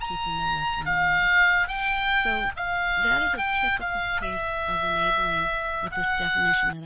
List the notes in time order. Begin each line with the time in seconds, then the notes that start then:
0.00 A#5
0.85 F5
1.67 G5
2.56 F5
3.37 G5
3.80 F5
4.21 E5
5.91 F#5